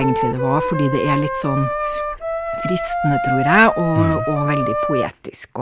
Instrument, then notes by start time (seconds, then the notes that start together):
flute
0.00 A4
0.36 B4
0.73 C5
1.43 D5
2.19 E5
2.88 F5
3.63 D#5
4.35 D5